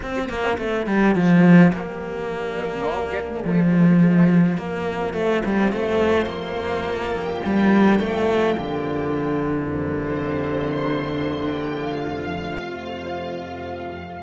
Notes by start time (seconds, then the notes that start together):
0.02 C4
0.29 A#3
0.58 A3
0.86 G3
1.15 F3
1.72 A#3
3.44 F3
4.57 A#3
5.13 A3
5.45 G3
5.72 A3
6.26 A#3
7.45 G3
7.99 A3
8.57 D3